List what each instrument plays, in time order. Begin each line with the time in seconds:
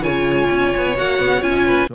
0.00 cello C#3, viola F4, violin C#5 G#5
0.50 cello C#4
0.76 cello B3
0.96 cello A#3, viola F#4, violin F#5
1.18 cello B3
1.40 cello C#4, viola F4, violin G#5
1.65 violin B4